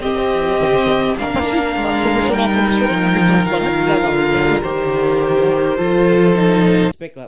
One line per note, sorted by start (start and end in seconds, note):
0.00 1.15 C4
0.00 1.17 C4
0.00 1.16 G4
0.00 1.17 D#5
1.17 1.75 A#3
1.17 2.32 D4
1.17 5.76 A#4
1.17 2.32 F5
1.76 2.32 G#3
2.32 2.89 G3
2.32 3.47 D#4
2.32 3.45 G5
2.89 3.46 F3
3.45 4.03 D#3
3.45 4.63 F4
3.45 4.61 F5
4.04 4.61 D3
4.61 5.78 D#3
4.61 5.77 G4
4.61 6.92 C5
5.76 6.92 F3
5.76 6.34 F4
5.76 6.92 A4
6.34 6.92 D#4